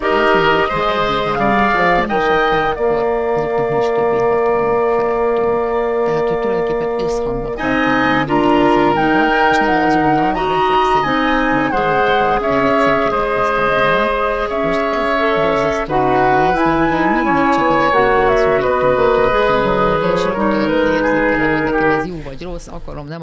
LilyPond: <<
  \new Staff \with { instrumentName = "flute" } { \time 4/4 \tempo 4 = 87 dis''2 f''4 g''4 | f''1~ | f''2. gis''4 | ais''4 g''4 fis''4 ais''4 |
gis''4 fis''4 e''4 dis''4~ | dis''4 e''2 fis''4 | gis''2 fis''8 e''8 dis''4~ | dis''4 cis''4 b'4 ais'4 | }
  \new Staff \with { instrumentName = "oboe" } { \time 4/4 ais'4 c''4 d''4 dis''4 | d''1~ | d''2. dis''4 | ais'2. dis''4~ |
dis''4 c''4 cis''4 c''4~ | c''4 cis''2 b'4~ | b'4 cis''2 b'4~ | b'4. ais'4 gis'4 g'8 | }
  \new Staff \with { instrumentName = "clarinet" } { \time 4/4 g'4 gis'2 ais'4~ | ais'1~ | ais'2. dis'4 | f'4 dis'2 fis'4 |
dis'4 gis'2.~ | gis'2 a'4 fis'4 | e'2 fis'2 | gis'4. dis'2~ dis'8 | }
  \new Staff \with { instrumentName = "bassoon" } { \time 4/4 dis'4 gis4 g8 f8 dis4 | ais1~ | ais2. c'4 | d'4 dis'2. |
c'4 gis4 cis'4 gis4~ | gis4 cis'2 dis'4 | e'8 dis'8 cis'8 b8 ais4 b8 ais8 | gis8 fis8 f8 g8 gis4 dis4 | }
>>